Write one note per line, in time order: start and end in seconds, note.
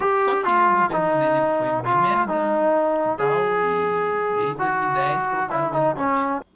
0.00 0.44 G4
0.44 0.90 F4
0.92 1.84 D#4
1.84 2.28 F4
2.28 3.18 D#4
3.18 4.55 G#4
4.58 5.49 F#4
5.49 5.72 E4
5.73 5.95 D#4
5.96 6.41 C#4